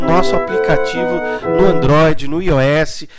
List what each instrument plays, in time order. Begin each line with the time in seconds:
0.00 tuba C4, trombone E4, horn G4, trumpet E5
0.25 tuba B3
0.47 tuba A3, horn C5, trumpet F#5
0.93 tuba B3, trombone D#4, horn B4
1.18 horn A4
1.41 tuba E3, trombone B3, horn G#4, trumpet E5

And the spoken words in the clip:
nosso aplicativo no Android, no iOS,